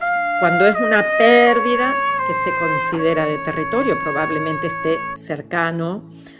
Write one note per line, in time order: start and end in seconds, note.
0.00 0.74 F5
0.74 1.46 D#5
1.46 2.19 C#5
2.19 2.93 C5
2.97 5.16 C#5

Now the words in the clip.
Cuando es una pérdida que se considera de territorio, probablemente esté cercano